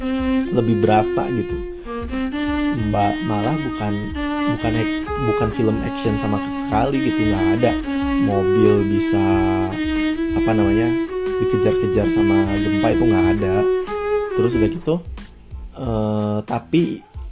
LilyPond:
\new Staff \with { instrumentName = "viola" } { \time 4/4 \tempo 4 = 130 c'4 f'2. | ais8 c'8 d'4 dis'2~ | dis'4 d'4 dis'4 gis'4 | cis'2. dis'4 |
e'8 dis'8 cis'4 fis'4 e'4~ | e'4 dis'4 e'2 | fis'2 e'4 dis'4 | e'4 fis'4 gis'4 fis'8 e'8 | }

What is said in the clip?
lebih berasa gitu. Mbak malah bukan bukan bukan film action sama sekali gitu nggak ada. Mobil bisa apa namanya dikejar-kejar sama gempa itu nggak ada. Terus udah gitu uh, tapi